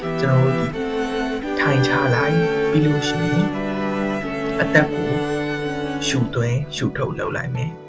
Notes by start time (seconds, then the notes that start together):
0.00 E3 B3 G4 E5
0.72 A3 C4 A4 F#5
1.42 B3 D4 G4 G5
2.10 A3 C#4 A4
2.80 D4 F#5
3.51 G3 B4 E5
4.20 A3 C#4 A4
4.89 D3 D4 F#5
5.62 C#4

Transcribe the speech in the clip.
ကျွန်တော်တို့ဒီထိုင်ချလိုက်ပြီးလို့ရှိရင်အသက်ကိုရှူသွင်းရှူထုတ်လုပ်လိုက်မယ်